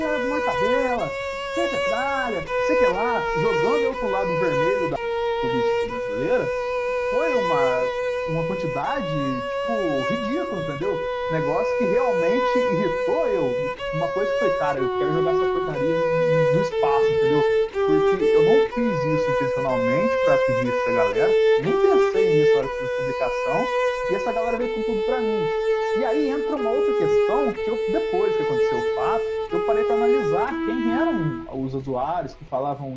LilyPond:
\new Staff \with { instrumentName = "violin" } { \time 4/4 \tempo 4 = 61 b'4 cis''4. b'8 ais'4 | b'4 ais'4 b'2~ | b'4 cis''2 b'4~ | b'2 cis''4 fis'4 |
b'4 a'4 g'8 a'8 b'4 | c''4 b'8 a'8 g'8 a'8 b'4~ | b'4 a'2 gis'4 | a'2 gis'4 e'4 | }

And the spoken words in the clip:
é mortadela, você é petralha, você que lá, jogando eu pro lado vermelho da política brasileira, foi uma, uma quantidade, tipo, ridícula, entendeu? Negócio que realmente irritou eu. Uma coisa que eu falei, cara, eu quero jogar essa porcaria do espaço, entendeu? Porque eu não fiz isso intencionalmente para atingir essa galera, nem pensei nisso na hora que fiz a publicação, e essa galera veio com tudo para mim. E aí entra uma outra questão que eu, depois que aconteceu o fato, eu parei para analisar quem eram os usuários que falavam